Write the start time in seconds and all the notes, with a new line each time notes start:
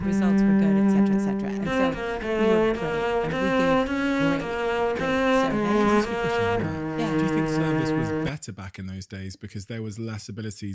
0.01 G3
1.65 C4
1.93 A#3
2.22 A3
2.75 A#3
3.31 C4
3.86 C#4
4.40 A#3
4.99 C4
5.51 G#3
6.04 A#3
6.62 D#3